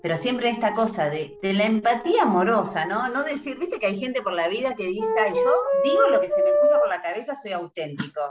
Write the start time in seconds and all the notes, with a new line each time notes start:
0.00 G#4
4.98 A4
5.32 B4
5.63 C#5
6.29 D5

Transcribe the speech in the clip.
Pero siempre esta cosa de, de, la empatía amorosa, ¿no? No decir, viste que hay gente por la vida que dice, ay, yo digo lo que se me cruza por la cabeza, soy auténtico.